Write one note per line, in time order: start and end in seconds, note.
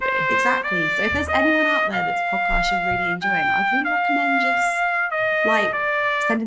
0.01 0.63 C5
0.63 1.27 D5
1.27 1.91 D#5
1.92 3.20 F5
3.20 3.84 G5
3.84 5.10 F5
5.10 5.72 D#5
5.72 6.36 D5